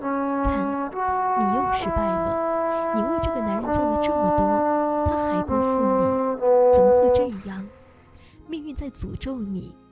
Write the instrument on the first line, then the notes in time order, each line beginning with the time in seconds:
trombone
0.00 C#4
0.91 F#4
1.81 E4
3.65 D4
5.46 C4
6.38 B3